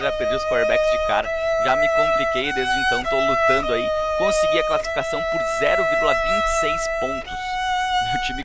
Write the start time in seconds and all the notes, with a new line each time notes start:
0.00 D#5
1.24 E5
2.43 F#5
3.04 E5
3.63 D#5
4.84 E5
7.25 F#5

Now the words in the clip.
já perdi os quarterbacks de cara, já me compliquei desde então, tô lutando aí, consegui a classificação por 0,26 pontos. Meu time